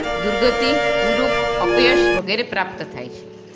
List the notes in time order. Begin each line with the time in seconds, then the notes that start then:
0.00 A#3 A#4 D5 F5
1.62 F4 G#5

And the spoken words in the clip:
દુર્ગતિ ગુરૂપ અપયશ વગેરે પ્રાપ્ત થાય છે.